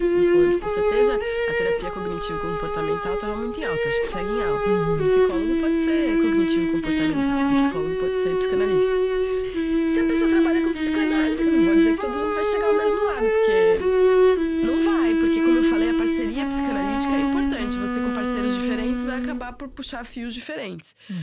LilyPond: \new Staff \with { instrumentName = "viola" } { \time 4/4 \tempo 4 = 99 f'4 gis'4 ais'4 gis'4~ | gis'2 ais'8. gis'4~ gis'16~ | gis'16 fis'8 e'2~ e'8 dis'8 cis'16~ | cis'8. fis'2. e'16~ |
e'4.~ e'16 dis'4 e'4 gis'16~ | gis'4.~ gis'16 a'4 fis'4 e'16~ | e'2. cis'4~ | cis'4 b2. | }